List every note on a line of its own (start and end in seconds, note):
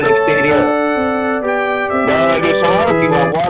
0.00 0.48 A3
0.00 1.42 A4
0.00 0.49 C#5
0.00 0.47 A5
0.47 0.95 D4
0.47 2.15 D5
0.47 1.42 F#5
0.95 1.41 C4
1.41 1.88 B3
1.41 2.85 G4
1.41 1.89 G5
1.89 2.38 C4
1.89 2.37 E5
2.17 2.38 C5
2.38 2.60 G3
2.38 3.32 B4
2.38 2.86 D5
2.60 2.84 F3
2.86 3.32 E3
2.86 3.32 G#4
2.86 3.10 E5
3.11 3.32 D5